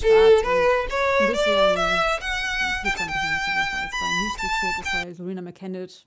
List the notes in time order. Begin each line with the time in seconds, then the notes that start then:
0.02 A4
0.43 B4
0.90 C#5
1.33 D5
1.76 E5
2.20 F#5
2.84 G5
2.97 A5
3.08 G5
3.92 B5
4.37 A5
4.84 G5